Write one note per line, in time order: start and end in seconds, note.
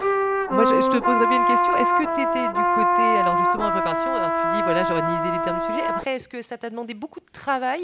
0.00 0.49 G4
0.49 1.00 C4
1.03 2.04 F4
2.04 2.55 E4
2.55 3.57 F4
3.59 6.03 E4